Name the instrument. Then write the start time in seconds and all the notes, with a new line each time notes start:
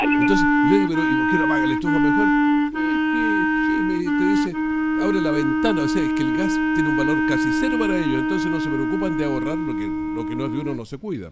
clarinet
0.00 D4
0.91 D#4
1.82 D4
2.71 D#4
4.02 D4
4.50 D#4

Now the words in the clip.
Entonces, y le digo, pero ¿y por qué no apaga la estufa mejor? Es que, me, te dice, abre la ventana, o sea, es que el gas tiene un valor casi cero para ellos, entonces no se preocupan de ahorrar lo que, lo que no es de uno, no se cuida.